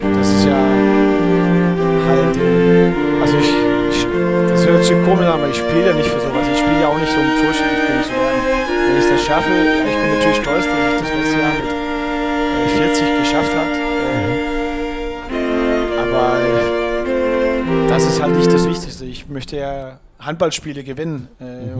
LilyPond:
<<
  \new Staff \with { instrumentName = "violin" } { \time 4/4 \tempo 4 = 102 g'1 | a'4 ais'2 c''4~ | c''8. d''2 f''4 g''16~ | g''4.~ g''16 gis''2 g''16~ |
g''8. gis''4 f''4 g''4 f''16~ | f''1~ | f''2 dis''4 d''4~ | d''4 c''4 ais'4 a'4 | }
  \new Staff \with { instrumentName = "violin" } { \time 4/4 d'2. g'4 | f'1~ | f'2~ f'8. ais'4~ ais'16~ | ais'4.~ ais'16 c''4 ais'4~ ais'16~ |
ais'8. c''4 ais'2~ ais'16~ | ais'1~ | ais'2 f'2~ | f'2 g'4 f'4 | }
  \new Staff \with { instrumentName = "viola" } { \time 4/4 ais2. c'4~ | c'4 d'2 a4~ | a4 ais4.~ ais16 d'4 dis'16~ | dis'2~ dis'8. f'4 dis'16~ |
dis'4.~ dis'16 d'4 dis'4 d'16~ | d'1~ | d'2 c'4 ais4~ | ais4 c'2. | }
  \new Staff \with { instrumentName = "cello" } { \time 4/4 g,4 g4 f4 e4 | f4 d4 ais,4 f4~ | f4 ais2~ ais8. dis'16~ | dis'8. d'4 c'4 d'4 dis'16~ |
dis'8. gis4 ais4 dis4 ais16~ | ais1~ | ais2 a4 ais4~ | ais4 a4 e4 f4 | }
>>